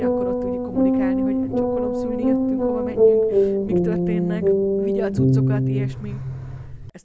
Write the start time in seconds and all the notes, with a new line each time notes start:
0.00 B3
0.75 C4
1.52 B3
2.22 C4
2.58 B3
2.96 A3
3.31 G3
3.70 F3
4.41 G3
5.17 C3